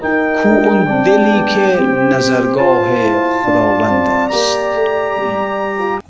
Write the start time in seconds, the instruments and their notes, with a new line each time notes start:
0.00 trombone D#4, tuba D#4, horn A#4, trumpet G5
0.47 tuba D4
0.86 tuba C4, trombone D4, horn D5
1.31 tuba B3
1.73 tuba C4, trombone G4, horn C5
2.57 trombone F4, tuba F4, trumpet A5
2.99 tuba E4
3.43 tuba D4, horn D5
3.88 tuba C4
4.28 tuba A#3, trombone G4, trumpet A#5
4.73 tuba A3
5.16 tuba G3
5.78 horn F4